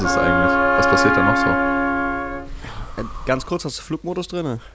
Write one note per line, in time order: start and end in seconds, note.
0.00 2.45 C#3
0.00 2.43 C#4
0.00 2.46 F4
0.00 2.44 C#5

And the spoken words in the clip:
es eigentlich. Was passiert da noch so? Äh, ganz kurz, hast du Flugmodus drin?